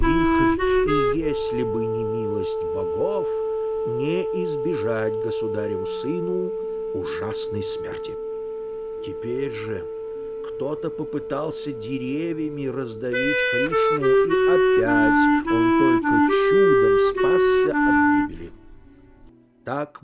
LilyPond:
\new Staff \with { instrumentName = "clarinet" } { \time 4/4 \tempo 4 = 105 e'4 fis'8 gis'8 a'2~ | a'1~ | a'1~ | a'1~ |
a'1~ | a'2. b'4 | a'8 g'8 fis'4 d'4 e'4 | d'8 g'4. fis'4 d'4 | }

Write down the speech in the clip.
вихрь, и если бы не милость богов— не избежать государеву сыну ужасной смерти. Теперь же кто-то попытался деревьями раздавить Кришну, и опять он только чудом спасся от гибели. Так